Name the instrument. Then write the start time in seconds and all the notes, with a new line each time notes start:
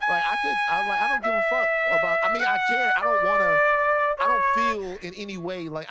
trumpet
0.00 G#5
1.22 E5
2.39 F#5
3.01 D5
4.17 C#5